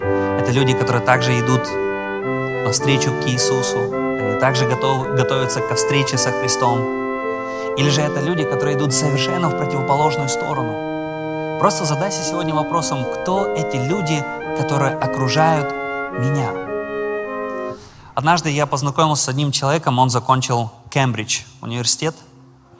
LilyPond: <<
  \new Staff \with { instrumentName = "trumpet" } { \time 4/4 \tempo 4 = 108 g'4 b'4 d''4 b'4 | e''4 d''2 e''4 | d''8 c''8 b'4 c''4 d''4 | e''2 d''2 |
e''4 f''2 g''4~ | g''1 | f''2 g''4 dis''4 | f''4 dis''8 f''16 fis''16 dis''2 | }
  \new Staff \with { instrumentName = "horn" } { \time 4/4 d'4 g'4 a'4 g'4~ | g'4 fis'4 g'2 | a'4 b'4 a'4 g'4~ | g'4 a'2 g'4~ |
g'4 a'4 ais'2~ | ais'2. c''4~ | c''4 ais'2 gis'4~ | gis'4 ais'4 gis'4. fis'8 | }
  \new Staff \with { instrumentName = "trombone" } { \time 4/4 b4 d'2. | c'8 b8 a4 b4 c'8 b8 | a4 e'2 d'4 | c'2. b4 |
c'2 d'4 dis'4~ | dis'1~ | dis'4 d'4 dis'2 | cis'2. c'4 | }
  \new Staff \with { instrumentName = "tuba" } { \time 4/4 g,4 g4 fis4 g4 | c4 d4 g4 c'4 | fis4 gis4 a4 b4 | c'4 a4 f4 g4 |
c4 f4 ais4 dis4~ | dis2 dis'8 d'8 c'8 ais8 | gis4 ais4 dis4 c'4 | cis'4 fis4 gis2 | }
>>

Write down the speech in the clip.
Это люди, которые также идут навстречу к Иисусу, они также готовы, готовятся ко встрече со Христом. Или же это люди, которые идут совершенно в противоположную сторону. Просто задайся сегодня вопросом, кто эти люди, которые окружают меня? Однажды я познакомился с одним человеком, он закончил Кембридж университет.